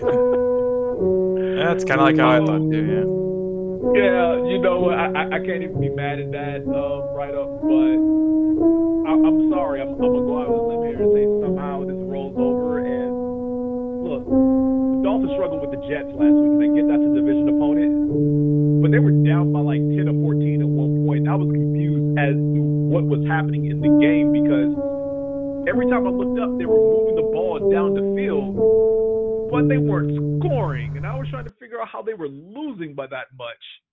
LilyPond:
\new Staff \with { instrumentName = "tuba" } { \time 4/4 \tempo 4 = 63 b4 fis4 dis4 fis4 | b4 fis4 cis4 cis'4 | dis'4 e'8 dis'8 cis'8 b8 ais8 gis8 | fis4 b2 c'4 |
cis'4 d'2 d4~ | d1~ | d4 d'4 cis'4 b4 | a4 g4 a4 d4 | }